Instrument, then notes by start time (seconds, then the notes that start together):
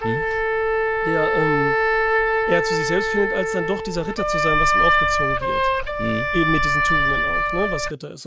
oboe
0.00 A4
4.16 D5
5.40 C5
5.85 D5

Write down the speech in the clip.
Hm? Der ähm, eher zu sich selbst findet, als dann doch dieser Ritter zu sein, was ihm aufgezwungen wird. Hm. Eben mit diesen Tugenden auch, ne, was Ritter ist.